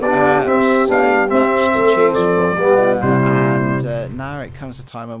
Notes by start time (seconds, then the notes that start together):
0.00 B3 D4 G4 D5
0.45 C4 E5
0.87 B3 D4 F5
1.28 C4 E5
1.72 A3 A4
2.14 F3 D5
2.57 G3 B3 G4
2.78 F4
3.00 C3 G3 E4 C5